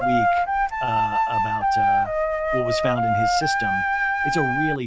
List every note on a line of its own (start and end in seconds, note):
0.00 0.45 F5
0.46 0.68 G5
0.70 1.60 A5
1.60 2.05 G5
2.05 2.95 D#5
2.95 3.40 F5
3.40 4.76 G5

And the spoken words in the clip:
week uh, about uh, what was found in his system, it's a really